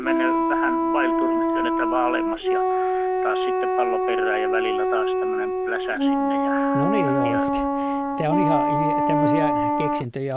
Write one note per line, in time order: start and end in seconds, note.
0.00 2.35 E4
2.39 5.91 F#4
5.91 8.25 C#4
8.25 10.02 D4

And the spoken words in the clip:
menee vähän vailtuun, niin työnnetään vaan alemmas ja taas sitten pallo perään ja välillä taas tämmöinen pläsä sinne. Ja, no niin ja, joo. Ja, Tämä on ihan tämmöisiä keksintöjä